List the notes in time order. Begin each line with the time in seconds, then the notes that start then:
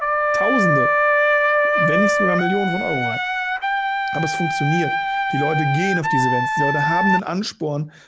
0.00 D5
2.38 F#5
3.61 G5
6.02 A5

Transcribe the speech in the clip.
Tausende, wenn nicht sogar Millionen von Euro rein. Aber es funktioniert. Die Leute gehen auf diese Events. Die Leute haben einen Ansporn,